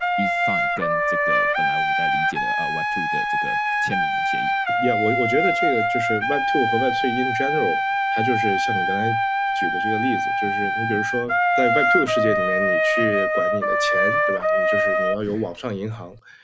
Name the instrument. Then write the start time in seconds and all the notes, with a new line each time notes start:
trumpet
0.00 F5
0.80 D5
1.54 G5
2.34 G#5
3.90 G5
4.66 F5
6.21 G5
11.28 F5
12.07 D#5
13.60 D5
14.42 D#5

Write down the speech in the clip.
eSign 跟这个本来我们在理解的呃 Web Two 的这个签名的协议，，yeah，我我觉得这个就是 Web Two 和 Web Three in general，它就是像你刚才 举的这个例子，就是你比如说在 Web 2的世界里面，你去管你的钱，对吧？你就是你要有网上银行，